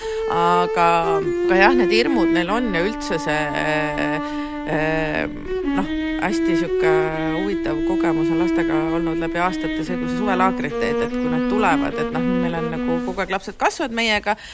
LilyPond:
\new Staff \with { instrumentName = "viola" } { \time 4/4 \tempo 4 = 146 a'2~ a'8 g'8 f'4~ | f'4 e'4 d'2~ | d'1~ | d'4~ d'16 fis'8 cis'8 dis'4 e'8.~ |
e'16 fis'4 dis'4 e'4.~ e'16~ | e'2. dis'4 | b2 ais4 b4~ | b8 cis'8 ais8 b4 ais8 b4 | }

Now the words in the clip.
aga, aga jah, need hirmud neil on ja üldse see äh, äh, hästi sihuke huvitav kogemus on lastega olnud läbi aastate see, kui sa suvelaagrit teed, et kui nad tulevad, et noh, meil on nagu kogu aeg lapsed kasvavad meiega